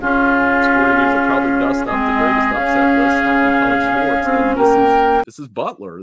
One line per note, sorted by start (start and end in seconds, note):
0.00 1.87 C#4
0.00 1.85 F4
0.00 1.85 G#4
1.85 2.55 G#3
1.85 2.53 C4
1.85 4.55 G#4
1.85 2.53 D#5
2.53 5.22 C#4
2.53 3.22 C#4
2.53 4.55 F5
3.23 3.90 C#3
3.91 4.24 C#4
4.24 4.57 C4
4.55 5.24 A#3
4.55 5.22 A#4
4.55 5.24 G5